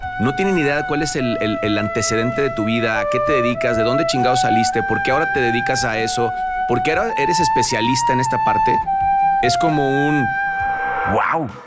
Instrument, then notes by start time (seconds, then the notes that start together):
flute
0.00 F#5
1.17 E5
2.93 D5
3.53 E5
4.12 F#5
4.71 G5
5.90 F#5
7.07 A5
7.68 A#5
8.25 A5
8.85 G5
9.43 F5
9.71 G5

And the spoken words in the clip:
no tienen idea de cuál es el, el- el antecedente de tu vida, a qué te dedicas, de dónde chingados saliste, por qué ahora te dedicas a eso, por qué ahora eres especialista en esta parte, es como un wow.